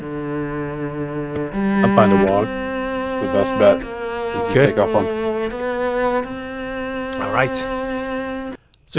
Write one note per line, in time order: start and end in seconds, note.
0.00 1.52 D3
1.52 2.28 G3
2.29 3.80 C4
3.82 4.57 A#3
4.57 5.51 A3
5.51 6.23 B3
6.23 8.51 C4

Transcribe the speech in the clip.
I'm fine to walk. the best bet is to Okay. take off on All right. So